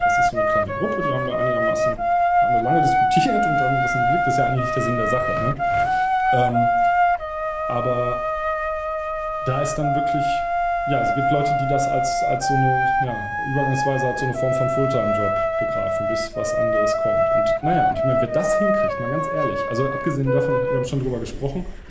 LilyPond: \new Staff \with { instrumentName = "flute" } { \time 4/4 \tempo 4 = 92 f''8 dis''8 cis''4 dis''4 f''4 | fis''4 f''2 dis''4~ | dis''8 f''8 fis''4 f''4 dis''4~ | dis''2. f''4~ |
f''2. g''4 | gis''2 e''2~ | e''4 dis''4 e''4 fis''8 e''8 | dis''4 cis''2 b'4 | }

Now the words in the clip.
Das ist so eine kleine Gruppe, die haben wir einigermaßen, haben wir lange diskutiert und haben das im Blick, das ist ja eigentlich nicht der Sinn der Sache. Ne? Ähm, aber da ist dann wirklich, ja, es gibt Leute, die das als, als so eine, ja, übergangsweise als so eine Form von Fulltime-Job begreifen, bis was anderes kommt. Und naja, und ich meine, wer das hinkriegt, mal ganz ehrlich, also abgesehen davon, wir haben schon drüber gesprochen,